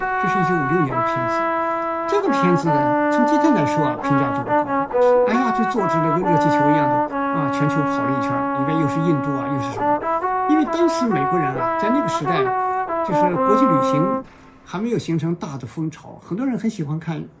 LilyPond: \new Staff \with { instrumentName = "trombone" } { \time 4/4 \tempo 4 = 135 fis'2 e'2~ | e'4 cis'4 d'2~ | d'4 cis'4 d'8 cis'8 b4 | fis'4 e'4 d'2 |
cis'1~ | cis'2 d'8 e'8 fis'4 | e'4 fis'4 e'4. fis'16 g'16 | fis'4 e'8 d'8 c'2 | }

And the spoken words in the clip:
这是一九五六年的片子。这个片子呢，从今天来说啊，评价都不高。哎呀，就坐着那个热气球一样的啊，全球跑了一圈，里边又是印度啊，又是什么？因为当时美国人啊，在那个时代，就是国际旅行还没有形成大的风潮，很多人很喜欢看